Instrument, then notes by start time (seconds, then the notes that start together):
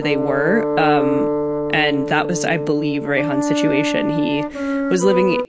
bassoon
0.00 D3
3.14 D4
4.53 C#4
4.98 B3